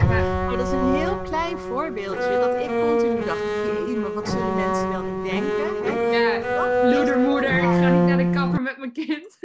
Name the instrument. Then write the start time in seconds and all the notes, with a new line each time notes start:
double bass
0.00 F#3
2.15 B3
2.67 A#3
3.19 G#3
4.29 F#3
5.35 G#3
5.90 A#3
6.42 B3
7.50 F3